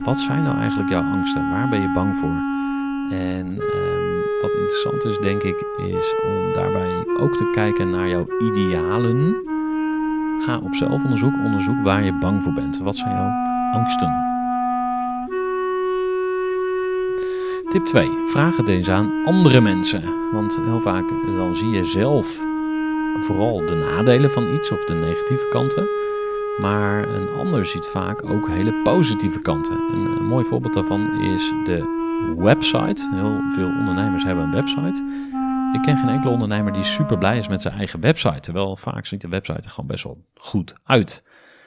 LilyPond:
\new Staff \with { instrumentName = "clarinet" } { \time 4/4 \tempo 4 = 51 cis'2. gis'4~ | gis'4 a'4 f'4 fis'4 | dis'4 cis'2 b4~ | b4 fis'2 e'4 |
dis'4 e'2 dis'4 | gis'1 | dis'4 e'4 dis'4 e'8 dis'8 | cis'2 c'4 gis4 | }